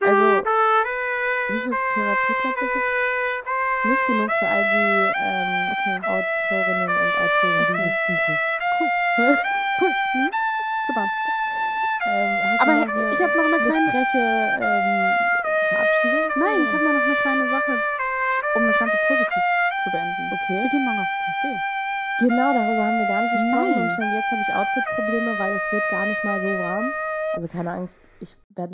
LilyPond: \new Staff \with { instrumentName = "trumpet" } { \time 4/4 \tempo 4 = 70 g'8 a'8 b'4 c''4 b'4 | c''4 e''4 g''4 e''4 | d''4 e''4 f''4 g''4 | a''2 f''4 d''4 |
g''4 f''4 dis''4 d''4~ | d''4 c''8 d''8 dis''8 f''8 g''4~ | g''2 f''2 | g''4 dis''2. | }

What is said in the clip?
Also, wie viele Therapieplätze gibt's? Nicht genug für all die ähm, Okay. Autorinnen und Autoren Okay. dieses Buches. Cool. Cool. Hm? Super. Ähm, hast Aber eine, ich habe noch eine eine kleine. freche ähm, Verabschiedung? Nein, ich habe nur noch eine kleine Sache, um das Ganze positiv zu beenden. Wir Okay. gehen morgen auf den CSD. Genau, darüber haben wir gar nicht gesprochen. Nein. Und schon jetzt habe ich Outfit-Probleme, weil es wird gar nicht mal so warm. Also keine Angst, ich werde